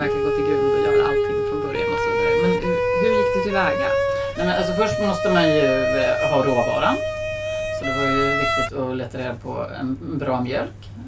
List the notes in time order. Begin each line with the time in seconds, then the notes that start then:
0.00 G#4
1.74 A#4
2.61 B4
3.49 C#5
4.35 D#5
7.83 E5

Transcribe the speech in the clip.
verkligen gå till grund och göra allting från början och så vidare. Men hur, hur gick du tillväga? Nej, men alltså först måste man ju eh, ha råvaran. Så det var ju viktigt att leta reda på en bra mjölk.